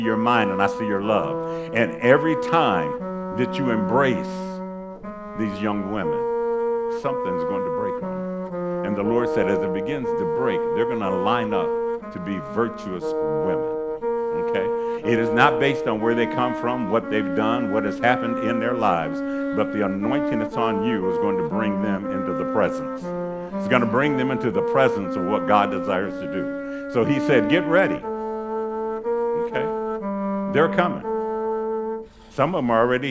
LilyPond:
\new Staff \with { instrumentName = "bassoon" } { \time 4/4 \tempo 4 = 60 b4 e4 b4 fis4~ | fis4 gis4 ais4 b4 | fis8 f8 dis4 ais4 b8 ais8 | gis4 dis4 ais4 dis4 |
dis'4 cis'4 c'4 cis'4 | d'8 a8 ais8 g8 c'4 f8 g8 | a8 ais8 c'4 cis'4 d'4 | a4 ais8 a8 g4 a4 | }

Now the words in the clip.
your mind, and I see your love. And every time that you embrace these young women, something's going to break on them. And the Lord said, as it begins to break, they're going to line up to be virtuous women. Okay? It is not based on where they come from, what they've done, what has happened in their lives, but the anointing that's on you is going to bring them into the presence. It's going to bring them into the presence of what God desires to do. So he said, Get ready. Okay? They're coming. Some of them are already